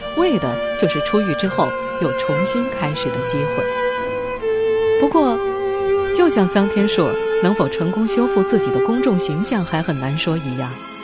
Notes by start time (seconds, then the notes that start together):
0.00 D5
1.48 C5
2.93 B4
4.40 A4
5.13 G4
6.59 A4
8.05 G4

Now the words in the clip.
为的就是出狱之后有重新开始的机会。不过，就像臧天朔能否成功修复自己的公众形象还很难说一样，